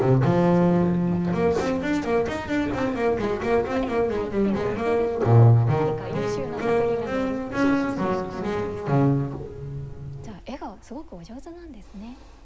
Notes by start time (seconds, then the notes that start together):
0.00 C3
0.24 F3
1.33 A#3
1.59 C4
1.82 D4
2.03 A#3
2.27 D#4
2.48 D4
2.74 C4
2.95 A#3
3.18 G#3
3.42 A#3
3.65 C4
3.87 A#3
4.09 G#3
4.31 G3
4.54 G#3
4.76 A#3
5.24 A#2
5.68 D#3
6.13 G#3
6.60 A#3
7.06 C4
7.51 C#4
7.97 F#3
8.43 G#3
8.87 C#3